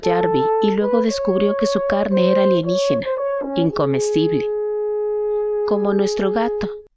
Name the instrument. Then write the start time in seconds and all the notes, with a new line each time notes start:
horn
0.02 A4
0.80 B4
1.07 C#5
2.10 C5
2.63 C#5
3.04 C5
3.17 C#5
3.41 C#4
3.68 G#4